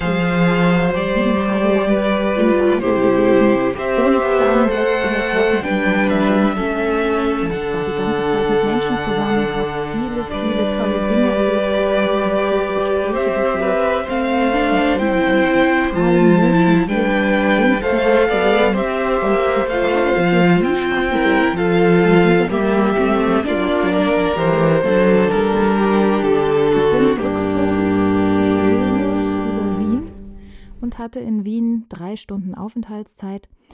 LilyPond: <<
  \new Staff \with { instrumentName = "violin" } { \time 4/4 \tempo 4 = 64 f''4 d''2 c''4 | e''4 fis''4 g''8 e''4. | fis''2. d''4~ | d''2 e''4 f''4 |
g''4 a''4 g''4 f''4 | e''4 f''4 g''4 f''4 | e''4 d''4 c''4 ais'4 | a'4 g'2. | }
  \new Staff \with { instrumentName = "violin" } { \time 4/4 c''2 b'4 g'4 | c''2 b'4 a'4~ | a'2. b'4~ | b'2 c''8 b'8 c''4~ |
c''2 b'4 c''8 d''8 | c''2~ c''8 ais'8 a'4 | g'4 f'8 ais'4 a'4 g'8~ | g'8 fis'8 d'2. | }
  \new Staff \with { instrumentName = "viola" } { \time 4/4 gis'4 g'4. f'8 e'4 | g'4 a'4 d'4 cis'4 | d'1 | g'2. c'8 d'8 |
e'4 f'8 e'8 d'4 a'4 | g'4 f'4. e'8 f'4 | ais8 c'8 d'4 g'8 d'4.~ | d'8. c'16 ais2. | }
  \new Staff \with { instrumentName = "cello" } { \time 4/4 f4 g2 c4 | c'8 b8 a4 g4 a4 | d2. g4~ | g2 c'4 a4 |
c'4 f4 g4 a8 b8 | c'8 ais8 a8 f8 c'4 f4 | g8 a8 ais4 e8 fis8 g4 | d4 g,2. | }
>>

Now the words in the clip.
Ich war sieben Tage lang in Basel gewesen und dann jetzt übers Wochenende noch in Vilnius und war die ganze Zeit mit Menschen zusammen, habe viele, viele tolle Dinge erlebt, habe wahnsinnig viele Gespräche geführt und bin am Ende total motiviert, inspiriert gewesen. Und die Frage ist jetzt, wie schaffe ich es, an dieser Inspiration und Motivation auf Dauer festzuhalten? Ich bin zurückgeflogen aus Vilnius über Wien und hatte in Wien drei Stunden Aufenthaltszeit.